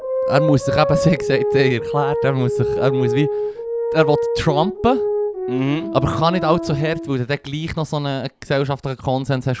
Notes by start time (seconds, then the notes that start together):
0.00 C5
0.58 C#5
1.14 G#4
1.76 A#4
2.35 G#4
3.55 A#4
4.44 F#4
4.75 G#4
5.33 F#4
5.65 E4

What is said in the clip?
er muss sich eben, sie hat gesagt, er erklärt, er muss sich, er muss wie, er will trumpen, Mhm. aber kann nicht allzu hart, weil du dann gleich noch so einen gesellschaftlichen Konsens hast